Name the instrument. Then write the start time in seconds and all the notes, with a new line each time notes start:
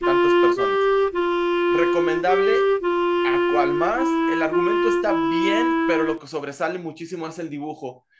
clarinet
0.01 F4
0.55 G4
1.12 F4
2.25 G4
2.80 F4
3.93 E4
4.49 F4
5.05 E4